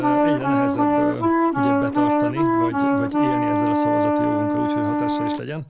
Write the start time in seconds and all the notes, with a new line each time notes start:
0.00 D4
0.41 C#4
0.76 D4
1.18 E4
1.52 C#4
1.93 D4
2.33 E4
2.70 C#4
3.10 D4